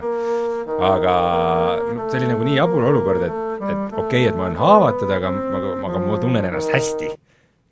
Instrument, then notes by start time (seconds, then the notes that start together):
bassoon
0.00 A#3
0.65 D#3
1.30 A#3
1.96 A3
2.62 A#3
3.26 A3
3.59 G3
3.90 A3
4.56 B3
5.22 C4
5.85 F3
6.50 D#3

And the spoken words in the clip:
ära. aga no see oli nagu nii jabur olukord, et et okei okay,, et ma olen haavatud, aga, aga, aga ma tunnen ennast hästi.